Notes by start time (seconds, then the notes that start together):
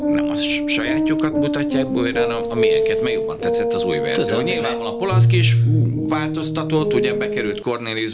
0.00 D4
0.85 D#4
1.32 D4
1.69 C4
2.14 A#3
2.54 A3
3.41 A#3
5.10 A#2
5.91 D#3
6.79 G#3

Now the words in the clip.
nem a sajátjukat mutatják újra, hanem a milyenket, mert jobban tetszett az új verzió. Tudom, Nyilvánvalóan a Polanski is változtatott, ugye bekerült Cornelius